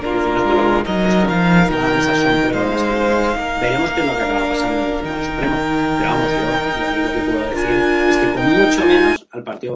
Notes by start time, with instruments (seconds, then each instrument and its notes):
0.00 cello A#3, viola D4, violin F4 A#4
0.43 cello G#3
0.83 cello F#3, viola D#4, violin A#4 D#5
1.29 cello F3, violin F5
1.68 cello D#3, violin G5
2.52 cello G#3, violin C5 F5
3.35 cello A#3, violin A#4
4.20 viola D4
5.03 cello D#3, viola D#4, violin G5
6.68 cello D#4
7.53 cello D4, viola F4, violin G#5
8.35 cello D#4, viola D#4, violin G5
8.77 viola F4, violin G#5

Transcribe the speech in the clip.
Es decir, nosotros lo que hemos puesto encima de la mesa son pruebas más que evidentes. Veremos qué es lo que acaba pasando en el Tribunal Supremo. Pero vamos, yo lo único que puedo decir es que con mucho menos al Partido